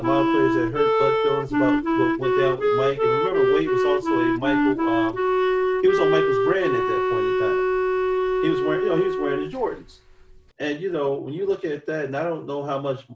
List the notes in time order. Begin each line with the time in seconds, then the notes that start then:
0.00 E4
0.71 A4
1.50 D4
1.82 E4
2.19 F#4
2.57 G#4
2.96 A4
3.31 G4
3.63 F#4
4.02 E4
4.40 D4
4.75 E4
5.13 F#4
5.84 G4
6.58 F#4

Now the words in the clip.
A lot of players had hurt butt feelings about what went down with Mike. And remember, Wade was also a Michael. Um, he was on Michael's brand at that point in time. He was wearing, you know, he was wearing the Jordans. And you know, when you look at that, and I don't know how much